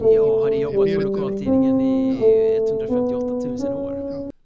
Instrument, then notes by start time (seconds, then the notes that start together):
tuba
0.00 A3
0.72 G3
1.45 C4
2.19 A3
2.88 B3
3.59 C#4